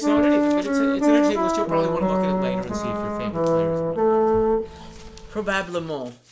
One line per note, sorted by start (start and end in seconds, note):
0.00 0.64 D4
0.64 0.97 C#4
1.00 1.32 D4
1.34 1.67 E4
1.67 1.99 E3
1.99 2.65 F#3
2.69 3.32 G#3
3.32 3.94 E3
3.94 4.60 A3